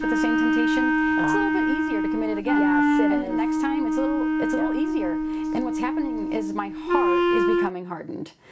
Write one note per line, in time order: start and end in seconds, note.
0.00 2.41 D#4
2.44 3.24 D4
3.24 6.87 D#4
6.87 7.68 F4